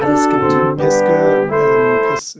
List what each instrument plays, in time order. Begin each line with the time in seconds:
0.00 tuba D4, trombone D4, horn F#4, trumpet A4
0.40 tuba D3, trombone C4
0.76 tuba G3, trombone B3, horn D4, trumpet G4
1.48 tuba A3, trombone E4, horn A4, trumpet C5